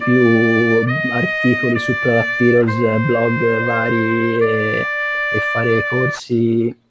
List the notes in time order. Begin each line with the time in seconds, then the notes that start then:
0.00 D5
0.86 D#5
1.74 D5
2.67 C5
4.40 D5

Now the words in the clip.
più articoli su Product Heroes, blog vari e, e fare corsi